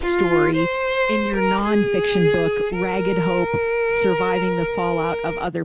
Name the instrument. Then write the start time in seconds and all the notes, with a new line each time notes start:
violin
0.02 F4
0.53 C5
1.33 A#4
1.64 G#4
2.72 A#4